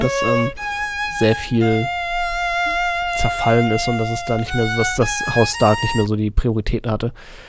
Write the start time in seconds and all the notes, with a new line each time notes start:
0.00 C#5
0.56 G#5
1.60 F5
4.46 F#5
5.01 G#5
5.53 A#5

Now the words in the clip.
dass ähm, sehr viel zerfallen ist und dass es da nicht mehr so, dass das Haus Stark nicht mehr so die Prioritäten hatte.